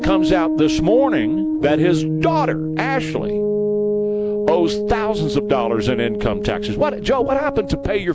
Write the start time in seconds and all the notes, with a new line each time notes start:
0.00 D#4
1.61 D#3
3.18 G#3
7.19 C#4